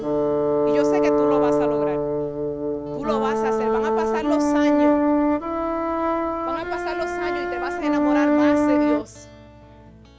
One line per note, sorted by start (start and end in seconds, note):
0.00 3.00 D3
3.02 4.21 A3
4.21 5.40 D4
5.40 6.60 E4
6.62 7.81 F4
7.81 9.01 D4